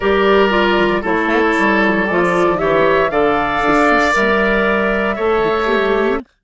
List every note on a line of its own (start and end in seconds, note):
0.00 1.03 G3
0.00 0.50 G4
0.00 1.01 A#4
0.00 1.03 D5
0.50 1.02 F4
1.01 1.55 A3
1.01 2.06 E4
1.01 2.56 A4
1.01 2.06 C#5
1.58 2.09 G3
2.06 2.61 F3
2.06 2.57 F4
2.06 2.58 D5
2.57 3.10 E3
2.57 3.08 G4
2.57 3.11 C#5
2.57 3.09 E5
3.09 3.62 D3
3.09 4.12 A4
3.09 5.15 D5
3.09 4.13 F5
3.62 4.13 D4
4.12 5.18 G3
4.12 5.16 A#4
4.12 6.20 E5
5.15 6.20 A3
5.15 5.65 A4
5.15 6.19 C#5
5.65 6.17 G4